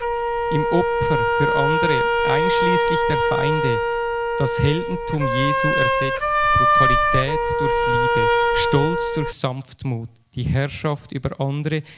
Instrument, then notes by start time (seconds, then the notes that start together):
oboe
0.00 A#4
5.19 C5
6.20 D5
7.26 A#4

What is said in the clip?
Im Opfer für andere, einschließlich der Feinde, das Heldentum Jesu ersetzt Brutalität durch Liebe, Stolz durch Sanftmut, die Herrschaft über andere